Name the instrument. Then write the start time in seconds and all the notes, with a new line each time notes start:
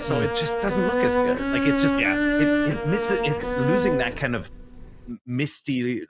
cello
0.00 A#3
0.68 B3
1.38 C#4
2.02 D4
2.73 A#3
3.42 B3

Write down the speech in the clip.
so Hmm. it just doesn't look as good. Like it's just Yeah. it it misses it's losing that kind of misty